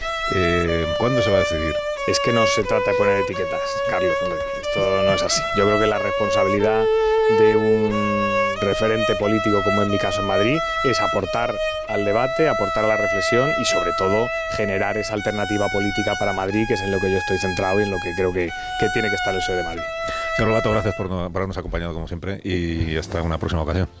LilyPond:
\new Staff \with { instrumentName = "violin" } { \time 4/4 \tempo 4 = 91 e''4 d''2 cis''4 | b'4 cis''2 d''4 | e''4 cis''4 a'2 | cis''4 dis''4 e''4 dis''4 |
e''4 dis''4 e''2~ | e''2. fis''4~ | fis''4 gis''2. | fis''2 e''2 | }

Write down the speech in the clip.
Eh, ¿Cuándo se va a decidir? Es que no se trata de poner etiquetas, Carlos. Hombre, esto no es así. Yo creo que la responsabilidad de un referente político, como en mi caso en Madrid, es aportar al debate, aportar a la reflexión y, sobre todo, generar esa alternativa política para Madrid, que es en lo que yo estoy centrado y en lo que creo que, tiene que estar el PSOE de Madrid. Señor Robato, gracias por, habernos acompañado, como siempre, y hasta una próxima ocasión.